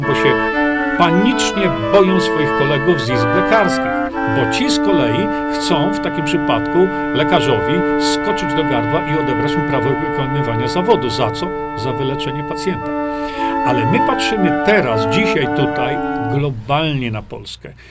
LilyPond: <<
  \new Staff \with { instrumentName = "flute" } { \time 4/4 \tempo 4 = 117 cis''4 fis''2 e''8 d''8 | cis''2 d''4 e''8 f''8 | g''4 fis''2.~ | fis''1~ |
fis''1~ | fis''1~ | fis''2 a''4. g''8 | fis''4 e''4 fis''2 | }
  \new Staff \with { instrumentName = "oboe" } { \time 4/4 a'2 b'2 | a'2 g'2 | a'1~ | a'1~ |
a'1~ | a'1~ | a'1~ | a'1 | }
  \new Staff \with { instrumentName = "clarinet" } { \time 4/4 e'4 d'2 e'4~ | e'2 d'4 c'8 d'8 | e'4 d'2.~ | d'1~ |
d'1~ | d'1~ | d'2 e'8 d'8 e'4 | d'4 cis'4 d'4 cis'4 | }
  \new Staff \with { instrumentName = "bassoon" } { \time 4/4 a4 d'8 cis'8 b8 a8 gis4 | a2 b4 c'4 | cis'4 d'2 d4~ | d1~ |
d1~ | d1~ | d4 d'4 cis'2 | d'4 a4 d2 | }
>>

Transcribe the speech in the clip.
bo się panicznie boją swoich kolegów z izb lekarskich, bo ci z kolei chcą w takim przypadku lekarzowi skoczyć do gardła i odebrać mu prawo wykonywania zawodu. Za co? Za wyleczenie pacjenta. Ale my patrzymy teraz, dzisiaj tutaj globalnie na Polskę,